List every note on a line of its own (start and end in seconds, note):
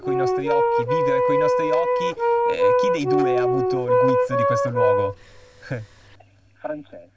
0.00 0.42 F#4
0.42 0.85 A#4
0.85 2.14 B4
2.16 2.56 A#4
2.56 2.99 B4
3.00 3.85 F#4
3.85 4.27 B4
4.27 4.70 C#5
4.72 5.15 B4